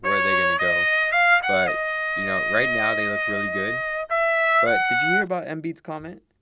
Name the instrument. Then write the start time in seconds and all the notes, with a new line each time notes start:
trumpet
0.03 C#5
0.58 D#5
1.12 F5
1.42 F#5
1.67 D#5
4.09 E5
4.66 F#5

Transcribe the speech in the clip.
Where are they going to go? But, you know, right now they look really good. But did you hear about Embiid's comment?